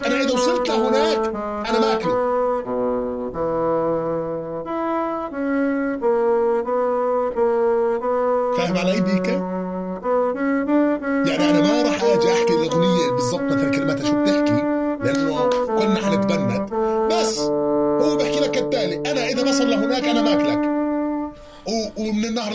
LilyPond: \new Staff \with { instrumentName = "bassoon" } { \time 4/4 \tempo 4 = 90 cis'8 b8 a4 gis8 a8 b4 | b,4 e2 e'4 | cis'4 ais4 b4 ais4 | b4 fis2 b8 cis'8 |
d'8 cis'8 d'4 ais4 b4 | cis'4 d'4. cis'8 b8 a8 | g4 a4 d2~ | d4 cis'4 d'2 | }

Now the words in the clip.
أنا اذا وصلت لهناك أنا ماكله فاهم علي بيكا؟ يعني أنا ما راح أجي احكي الاغنية بالضبط مثلا كلماتها شو بتحكي لأنه كنا حنتبند. بس هو بيحكي لك كالتالي أنا اذا بصل لهناك أنا ماكلك ومن النهر